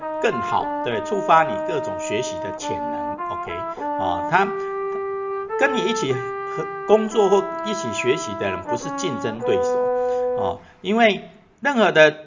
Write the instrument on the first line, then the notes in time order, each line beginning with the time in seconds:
trombone
0.00 D#4
0.30 F4
0.61 D4
0.90 D#4
2.61 D4
3.18 F4
3.48 E4
3.79 D4
4.33 G4
5.48 A4
6.09 G4
7.10 E4
8.65 D4
8.81 C#4
9.40 B3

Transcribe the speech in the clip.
更好，对，触发你各种学习的潜能，OK，啊，他跟你一起和工作或一起学习的人不是竞争对手，啊，因为任何的